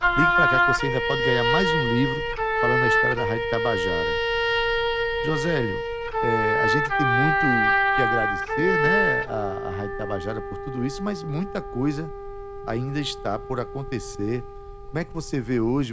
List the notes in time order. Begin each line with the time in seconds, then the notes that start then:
0.01 F4
0.78 A#4
2.37 A4
3.15 A#4
6.13 A4
6.89 G4
8.48 A4
9.26 G4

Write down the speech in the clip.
ligue para cá que você ainda pode ganhar mais um livro falando a história da Rádio Tabajara. Josélio, é, a gente tem muito que agradecer, né, a, a Rádio Tabajara por tudo isso, mas muita coisa ainda está por acontecer. Como é que você vê hoje?